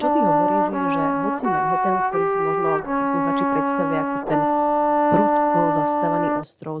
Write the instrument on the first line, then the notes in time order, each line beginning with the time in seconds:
trombone
0.00 D4
0.71 C#4
1.44 F#4
2.12 G4
2.83 C#4
4.30 D4